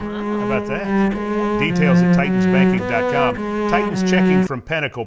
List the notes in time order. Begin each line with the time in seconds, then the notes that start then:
0.00 G#3
0.83 G3
1.13 G#3
1.69 F3
2.23 F#3
2.78 B3
3.36 G#3
3.92 F#3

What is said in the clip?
Wow. How about that? That's pretty Details at titansbanking.com. Titans checking from Pinnacle.